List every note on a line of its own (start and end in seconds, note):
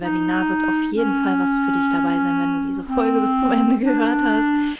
0.00 0.93 D#4
0.93 2.84 C#4
2.86 3.81 C4
3.81 4.76 D4